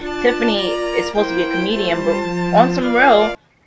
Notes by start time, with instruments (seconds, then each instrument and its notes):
0.00 cello D4, viola F4, violin D5 A5
0.57 cello A#3, violin A#5
1.14 viola E4, violin C5 G5
1.69 cello A3, viola F4, violin A5
1.95 cello G3
2.24 cello F3
2.81 cello A#3, violin D5 F5